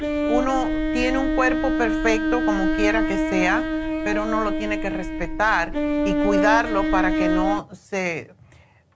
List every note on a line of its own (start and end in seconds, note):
0.00 0.46 D4
0.46 5.70 D#4
5.73 6.64 D4
6.64 7.59 D#4